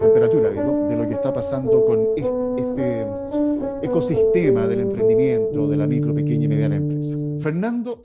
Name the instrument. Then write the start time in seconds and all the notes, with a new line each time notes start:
tuba
0.00 A3
0.56 D4
1.11 C#4
1.64 A3
2.21 B3
2.77 C#4
3.31 D4
3.60 C#4
3.85 B3
4.13 A3
4.42 G3
4.97 A3
5.51 D3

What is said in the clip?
temperatura, digo, de lo que está pasando con este ecosistema del emprendimiento, de la micro, pequeña y mediana empresa. Fernando,